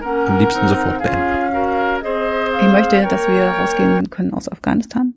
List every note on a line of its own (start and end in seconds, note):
0.00 0.52 A#3
0.00 0.50 C#4
0.00 0.98 A#4
0.00 0.99 F#5
0.50 1.02 C4
0.50 1.00 D#4
0.98 2.02 C#4
0.98 1.51 F4
0.98 1.48 G#4
0.98 1.99 F5
1.51 2.01 F#4
1.51 2.03 A#4
2.00 3.03 C4
2.00 3.01 G#4
2.00 3.02 C5
2.00 2.50 D#5
2.52 3.01 F5
3.01 4.01 A#3
3.01 4.01 A#4
3.01 4.01 C#5
3.01 4.01 G5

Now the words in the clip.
am liebsten sofort beenden? Ich möchte, dass wir rausgehen können aus Afghanistan.